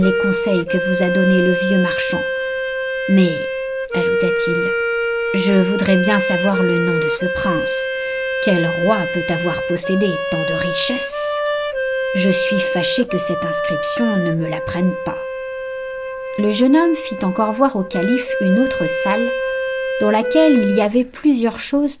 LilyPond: \new Staff \with { instrumentName = "clarinet" } { \time 4/4 \tempo 4 = 92 ais'4 c''2.~ | c''2 ais'2~ | ais'4 c''4 ais'4 c''4~ | c''2. cis''4~ |
cis''4 d''4 c''2 | d''2 c''2~ | c''2.~ c''8 b'8 | c''2. b'4 | }